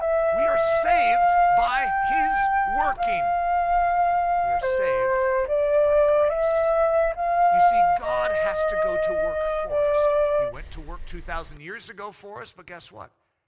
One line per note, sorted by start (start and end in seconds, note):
0.00 0.83 E5
0.83 1.68 F5
1.69 2.95 G5
2.97 4.62 F5
4.62 5.46 C5
5.47 6.29 D5
6.29 7.13 E5
7.15 7.99 F5
8.01 9.68 D#5
9.68 10.52 D5